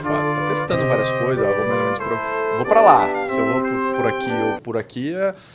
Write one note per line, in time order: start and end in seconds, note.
0.00 0.65 D3
0.00 0.68 F4
0.00 0.36 A4
0.00 0.68 D5
0.37 0.68 B4
0.68 1.35 C3
0.68 1.68 G4
0.68 1.33 C5
0.68 1.33 D#5
1.34 1.99 G3
1.34 1.98 B4
1.34 1.99 D5
1.69 2.00 F4
1.98 2.64 A3
1.98 2.65 E4
1.98 2.63 A4
1.98 2.64 C5
2.63 3.30 B3
2.63 3.27 D4
2.63 4.58 G4
2.63 2.97 D5
2.98 3.14 E5
3.14 3.29 F5
3.27 4.25 C4
3.27 4.28 C4
3.27 3.61 E5
3.63 3.93 C5
3.93 4.58 G5
4.27 4.59 B3
4.27 4.59 D4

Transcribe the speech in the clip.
fato. Você está testando várias coisas, ah, eu vou mais ou menos pro... eu vou para lá. Se eu vou por- por aqui ou por aqui é,